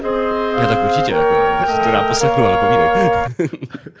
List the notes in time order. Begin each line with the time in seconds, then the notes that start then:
0.00 C4 G#4 C5 D#5
0.55 F5
1.09 A#3 A#4 C#5 G5
1.66 A3 D#5
2.18 A#3 C#5 F5